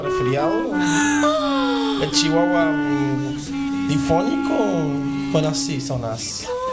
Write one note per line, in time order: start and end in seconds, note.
0.00 0.34 F#4
0.35 0.67 E4
0.67 1.35 D4
1.35 2.04 C#4
2.09 3.44 D4
3.44 6.17 C#4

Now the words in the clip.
resfriado? ¿El chihuahua mm, difónico? Bueno, así sonas.